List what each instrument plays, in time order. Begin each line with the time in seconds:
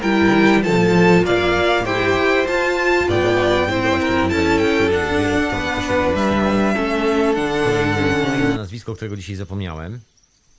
0.00 cello G3, viola E4, violin A#4 G5
0.62 cello F3, viola F4, violin A4 A5
1.23 cello A#3, violin D5 F5
1.84 cello E4, viola G4, violin C5 G5
2.45 viola F4, cello F4, violin A5
3.08 cello B3, violin D5 G5
3.68 cello C4, viola E4, violin C5
4.00 violin A#4
4.29 cello C#4, violin A4 A5
4.58 violin G5
4.91 cello D4, viola D4, violin F#5
5.52 cello B3, violin B4
6.14 cello G3, violin E5
6.74 cello A3, viola C#4, violin A4
7.34 cello D3, viola D4, violin F#5
7.98 viola C#4